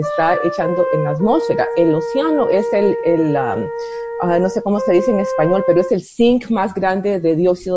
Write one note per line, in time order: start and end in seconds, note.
0.01 0.61 D5
0.61 1.19 C5
1.19 4.74 A#4
4.74 5.93 C5